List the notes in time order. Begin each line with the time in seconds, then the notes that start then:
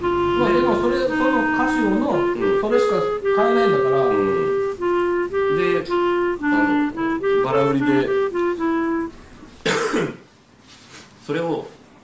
0.00 F4
1.06 D#4
2.09 F4
2.37 G4
2.67 G#4
3.21 G4
4.78 F4
5.29 G4
5.87 F4
6.38 D4
6.93 E4
7.20 G4
7.48 A4
7.76 D4
8.04 G4
8.31 F4
8.55 E4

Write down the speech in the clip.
まあででもそれそのカシオのうん。それしか買えないんだから、うん。であのバラ売りでそれを